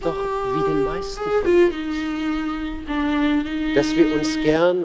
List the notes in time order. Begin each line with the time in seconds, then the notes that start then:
0.01 G4
1.16 G#4
1.44 F4
1.70 D#4
2.88 D4
3.44 D#4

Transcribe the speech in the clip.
doch wie den meisten von uns, dass wir uns gern